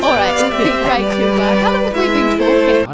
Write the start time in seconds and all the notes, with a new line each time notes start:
0.00 B3 G4 D5 G5
0.28 F5
0.50 C4 E5
0.75 C5
0.96 G3 B4 D5
1.92 G#3 E4 E5
2.36 A3 A4 C5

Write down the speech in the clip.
all right it would be great to uh, how long have we been talking I